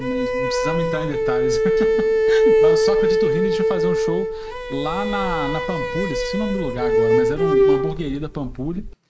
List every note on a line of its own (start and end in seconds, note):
0.00 1.11 B4
1.11 4.50 A4
4.50 6.76 B4
6.78 7.34 A4
7.36 7.92 G4